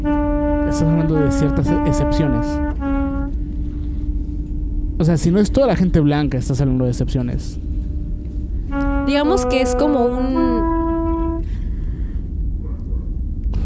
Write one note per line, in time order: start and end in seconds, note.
0.00 1.10 D4
1.10 1.63 C#4
1.63 2.73 D4
2.76 3.29 C#4
3.29 8.65 D4
8.65 9.21 C#4
9.22 10.31 B3
10.31 11.41 E4